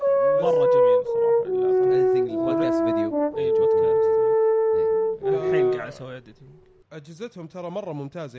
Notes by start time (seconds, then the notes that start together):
0.00 C#5
0.41 B4
1.05 A#4
1.45 F#4
2.27 E4
3.10 D4
3.33 A4
5.21 G4
5.40 F#4